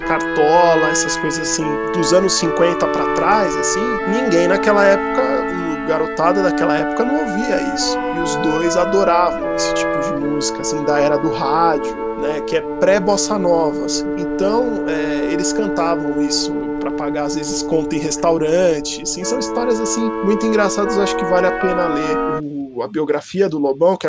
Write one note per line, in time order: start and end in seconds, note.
0.00 1.58 E3
0.00 2.39 E4
0.00 1.59 G#4
0.00 1.59 B4
1.58 2.38 A3
1.58 7.81 A4
1.58 2.39 C#5
2.38 3.98 D3
2.38 3.97 F#4
2.38 3.98 D5
3.97 6.20 A3
3.97 6.17 C#4
3.97 6.18 E5
6.19 7.39 D4
6.19 8.56 D4
6.19 8.59 F#5
7.39 7.78 C#4
7.78 8.18 B3
7.78 9.42 B4
8.21 8.59 A3
8.56 9.39 G#3
8.56 12.56 E4
8.56 9.39 E5
9.39 10.19 E3
9.39 10.20 G#4
9.39 10.19 D5
10.19 12.59 A3
10.19 20.80 A4
10.19 12.62 C#5
12.60 19.20 D3
12.60 19.21 D4
12.60 19.20 F#5
19.20 20.80 A3
19.20 21.61 E4
19.20 21.59 C#5
20.81 21.58 A#3
20.81 22.40 F#4
21.58 21.98 B3
21.58 21.95 D#4
21.58 22.39 D#5
21.95 22.35 C#4
22.01 22.40 A#3